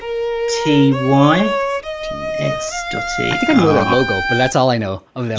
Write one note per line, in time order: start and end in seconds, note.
0.00 0.91 A#4
0.91 1.82 C#5
1.82 2.70 D#5
2.70 3.61 F5
3.67 4.53 G5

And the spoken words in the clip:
T Y. It's dotty. I think I know oh. their ah. logo, but that's all I know of them.